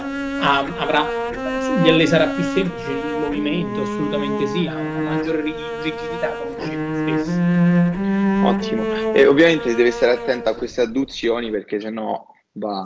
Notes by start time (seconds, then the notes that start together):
0.00 C#4
0.68 A#3
1.34 C4
2.00 C#4
2.66 A#3
3.34 G#3
4.65 D#3
5.26 A#3
6.64 D#3
7.26 F3
7.95 G3
8.59 A3
9.25 A#3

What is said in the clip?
avrà le sarà più semplice il movimento, assolutamente sì, ha una maggiore rigidità, come dicevi tu stesso. Ottimo, e ovviamente deve stare attento a queste adduzioni perché sennò va.